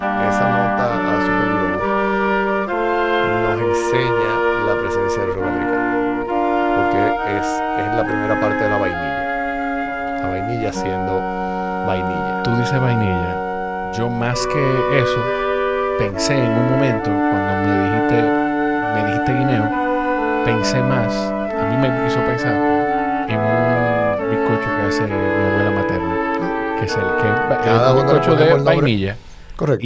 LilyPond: <<
  \new Staff \with { instrumentName = "flute" } { \time 4/4 \tempo 4 = 67 g'4 d''2 f''4 | d''2 ais'4 f''4 | fis''4 gis''4 f''2 | fis''1 |
d''2 e''4 fis''4~ | fis''2. e''4~ | e''4 fis''4 e''8 d''8 cis''4 | b'4 a'2 gis'4 | }
  \new Staff \with { instrumentName = "oboe" } { \time 4/4 d'4 a'4 ais'4 c''4 | ais'2 f'4 ais'4~ | ais'4 gis'2. | ais'1 |
b'2 a'2~ | a'2 b'2 | a'2 gis'4 a'4 | gis'4 a'8 g'8 fis'4 e'4 | }
  \new Staff \with { instrumentName = "clarinet" } { \time 4/4 ais4 d'4 g'4 f'4~ | f'2 d'4 f'4 | dis'2 cis'2~ | cis'1 |
fis'4 g'4 e'4 d'4~ | d'1 | cis'4 d'8 cis'8 b4 cis'8 d'8 | e'2 b2 | }
  \new Staff \with { instrumentName = "bassoon" } { \time 4/4 g4 fis4 g4 a4 | ais2 ais,4 d'4 | dis'4 c'4 cis'4 cis4 | fis1 |
b2 cis'4 d'4 | d4 d'8 cis'8 b8 a8 g4 | a4 d4 e4 a4 | d4 cis4 dis4 e4 | }
>>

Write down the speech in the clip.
esa nota a Super Globo, nos enseña la presencia del roble americano. Porque es, es la primera parte de la vainilla. La vainilla siendo vainilla. Tú dices vainilla Yo más que eso, pensé en un momento, cuando me dijiste, me dijiste guineo, pensé más, a mí me hizo pensar en un bizcocho que hace mi abuela materna, Ah. que es el, que Cada el bizcocho de el vainilla. Correcto.